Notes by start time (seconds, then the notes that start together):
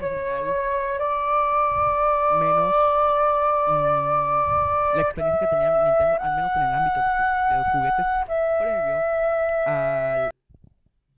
0.00 C#5
0.99 D5
5.18 E5
6.18 F#5
8.28 E5